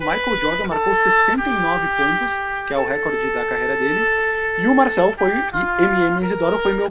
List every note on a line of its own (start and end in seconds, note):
0.00 0.68 B4
0.70 1.37 A4
1.37 2.75 G4
2.75 5.17 A4
5.17 5.51 G4
5.52 6.21 F4
6.21 6.89 A#4